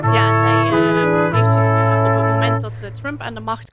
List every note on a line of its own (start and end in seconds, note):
0.00 0.68 A2
0.00 0.98 E4
0.00 0.67 A4
0.00 0.71 C#5
0.69 1.32 E3
0.69 1.32 G#4
0.69 1.33 B4
1.02 1.34 D4
1.32 2.63 A2
1.32 2.66 C#4
1.32 2.62 E4
1.32 2.64 A4